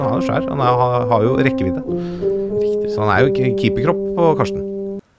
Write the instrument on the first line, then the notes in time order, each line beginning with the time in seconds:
tuba
0.00 C4
0.64 B3
1.23 C4
1.88 F3
2.20 G3
2.48 G#3
3.15 G3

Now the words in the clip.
Han er svær. Han er, har, har jo rekkevidde. Riktig. Så han er jo ikke keeperkropp på Karsten.